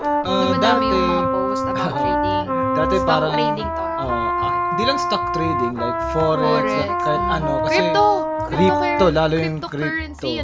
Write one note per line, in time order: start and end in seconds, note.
0.00 0.26 D4
0.26 1.91 C4
1.93 2.45 D4
2.45 3.28 C4
3.30 3.58 D4
3.58 4.08 E4
4.08 5.73 F4
5.78 6.32 E4
6.32 6.87 C4
6.87 7.40 F4
7.40 8.50 D#4
8.55 9.10 D4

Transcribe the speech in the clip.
ah, Dumadami dati, yung mga post about Oo. trading. dati Stock parang trading to, ah. ah, Okay. di lang stock trading like forex, Forex. kahit mm. ano kasi crypto! crypto, lalo yung cryptocurrency, crypto.